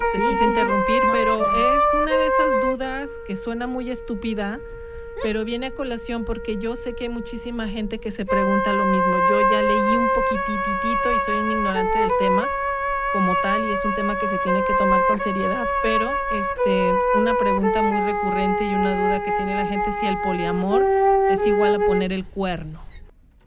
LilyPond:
\new Staff \with { instrumentName = "flute" } { \time 4/4 \tempo 4 = 87 ais'4 c''4 d''4 c''4 | ais'1~ | ais'1 | c''2. cis''4~ |
cis''4 a'8 b'8 cis''2~ | cis''4 c''4 cis''2 | b'4. a'8 gis'2~ | gis'2 g'4 gis'4 | }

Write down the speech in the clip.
te Sí, quise sí, sí. interrumpir, No, pero es una de esas dudas que suena muy estúpida, pero viene a colación porque yo sé que hay muchísima gente que se pregunta lo mismo. Yo ya leí un poquititito y soy un ignorante del tema como tal y es un tema que se tiene que tomar con seriedad, pero este una pregunta muy recurrente y una duda que tiene la gente es si el poliamor es igual a poner el cuerno.